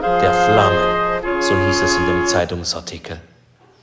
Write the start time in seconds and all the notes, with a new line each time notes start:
0.00 F3 G#4 C5 F5
0.59 D#5
1.22 C#3 F4 G#4 C#5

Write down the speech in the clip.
der Flammen. So hieß es in dem Zeitungsartikel.